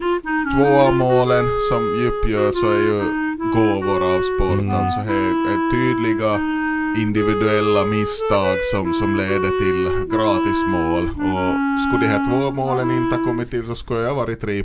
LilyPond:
\new Staff \with { instrumentName = "clarinet" } { \time 4/4 \tempo 4 = 143 f'8 dis'8 cis'8 dis'8 f'8 fis'8 gis'4~ | gis'4. fis'8 f'4 dis'4 | e'4 fis'2 b4 | e'2. dis'4~ |
dis'4 gis'2~ gis'8 a'8 | b'4 e'4 fis'2 | e'2~ e'8 d'8 cis'4~ | cis'2 b8 e'4. | }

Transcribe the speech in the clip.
Två av målen som Djup gör så är ju gåvor av sport. Mm. Alltså är, är tydliga individuella misstag som, som leder till gratismål. Och skulle de här två målen inte ha kommit till så skulle jag varit tre